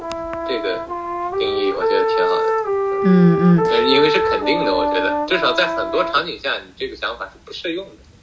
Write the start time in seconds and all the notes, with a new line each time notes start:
0.00 E4
0.88 F4
1.32 G4
1.80 A4
2.65 G4
3.57 A4
4.41 D4
5.29 E4